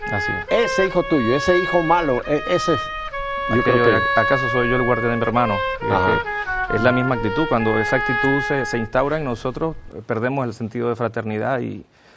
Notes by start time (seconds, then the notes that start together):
0.00 G#4
0.47 C5
0.88 C#5
2.23 D#5
3.12 C#5
5.33 C5
5.80 A#4
6.24 G#4
6.45 F#4
6.67 F4
7.12 A#4
7.58 G#4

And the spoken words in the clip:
Así es. Ese hijo tuyo, ese hijo malo, e, ese es. Yo creo que... ¿Acaso soy yo el guardián de mi hermano? es la misma actitud. Cuando esa actitud se, se instaura en nosotros, perdemos el sentido de fraternidad y,